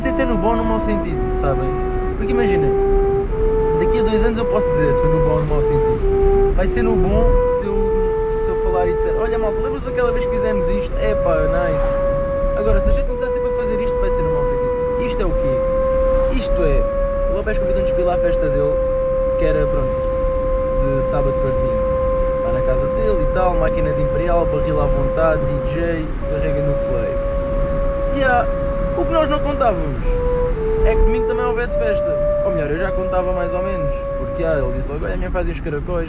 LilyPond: \new Staff \with { instrumentName = "horn" } { \time 4/4 \tempo 4 = 55 e'4 fis'4 g'4 a'4 | b'4 a'8 g'8 fis'8 b'8 a'4~ | a'4 b'4 cis''2 | b'2 c''4 cis''4 |
c''1~ | c''1 | cis''2.~ cis''8 b'8 | a'4 d''4 cis''2 | }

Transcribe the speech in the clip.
sei se é no bom ou no mau sentido, sabem? Porque imaginem, daqui a dois anos eu posso dizer se foi no bom ou no mau sentido. Vai ser no bom se eu, se eu falar e disser: Olha, malta, lembras daquela vez que fizemos isto? É pá, nice. Agora, se a gente começar sempre a fazer isto, vai ser no mau sentido. Isto é o quê? Isto é, o Lopes convidou-nos para ir lá à festa dele, que era, pronto, de sábado para domingo. Lá na casa dele e tal, máquina de Imperial, barril à vontade, DJ, carrega no play. E yeah, o que nós não contávamos é que domingo também houvesse festa. Ou melhor, eu já contava mais ou menos, porque ah, ele disse logo, olha, a minha fazem os caracóis,